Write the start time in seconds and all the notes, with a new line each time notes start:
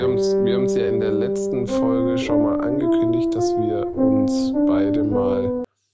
0.00 G3
1.67 C4
2.28 D4
2.81 E4
3.37 F4
3.96 C4
4.53 D4
5.11 B3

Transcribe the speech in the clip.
haben uns, wir haben uns ja in der letzten Folge schon mal angekündigt, dass wir uns beide mal